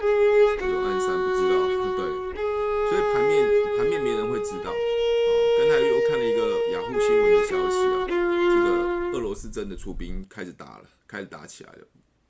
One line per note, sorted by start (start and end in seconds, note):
0.00 0.58 G#4
0.60 2.33 F#4
2.35 4.65 G#4
4.65 6.91 A#4
6.91 7.49 G#4
7.50 8.08 F#4
8.09 9.25 F4